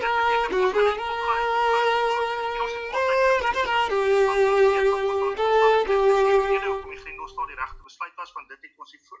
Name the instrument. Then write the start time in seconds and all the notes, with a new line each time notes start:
violin
0.00 A#4
0.51 F#4
0.73 G#4
0.98 A#4
2.93 C5
3.41 A#4
3.53 C5
3.65 A#4
3.89 G4
5.37 A4
5.86 G4